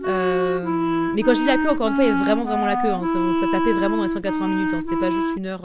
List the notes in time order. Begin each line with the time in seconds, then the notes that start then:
0.00 F#4
0.62 E4
1.18 D#4
1.82 C#4
2.42 B3
2.99 E4
4.23 D#4
4.84 E4